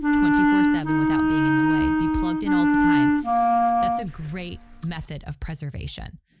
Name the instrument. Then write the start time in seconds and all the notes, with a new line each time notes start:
clarinet
0.00 D4
0.82 D#4
2.43 D4
3.22 A#3